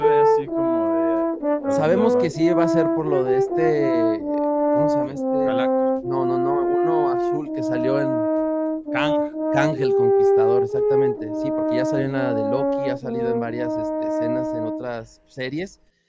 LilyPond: \new Staff \with { instrumentName = "horn" } { \time 4/4 \tempo 4 = 129 a'4 e'2 d'8 cis'8 | b4 e'4. fis'8 g'8 f'8 | e'4 d'2 c'4~ | c'4 f'2. |
dis'2. d'4 | dis'4 g'2 gis'4 | dis'2 cis'2 | ais4 dis'2. | }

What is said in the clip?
ve así como de... ¿a dónde Sabemos va? que sí va a ser por lo de este... ¿Cómo se llama este? Galactus. No, no, no, uno azul que salió en Kang. Kang el Conquistador, exactamente. Sí, porque ya salió en la de Loki, ha salido en varias este, escenas en otras series,